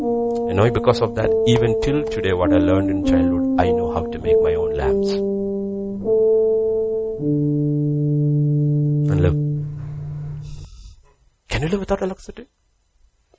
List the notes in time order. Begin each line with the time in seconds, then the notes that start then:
0.00 A#3
1.22 A3
2.42 D4
3.03 C4
3.61 A#3
4.24 A3
4.80 G3
6.04 A3
7.18 D3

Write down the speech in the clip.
And know because of that, even till today, what I learned in childhood, I know how to make my own lamps. And live. Can you live without electricity?